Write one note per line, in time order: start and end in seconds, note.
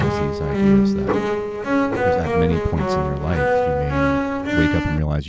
0.00 0.53 G#3
0.53 1.08 G3
1.12 1.64 G#3
1.64 1.92 C#4
1.95 2.23 B3
2.24 2.51 A#3
2.51 2.78 G#3
2.78 3.33 F#3
3.34 3.89 B3
3.89 4.44 C#4
4.45 4.98 D4